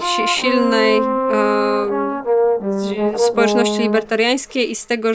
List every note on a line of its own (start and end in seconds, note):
0.00 0.37 F4
0.41 1.87 C4
1.87 2.23 C#4
2.23 2.59 A#3
2.59 2.95 G3
2.95 3.13 G#3
3.14 3.32 A#3
3.32 4.05 G#3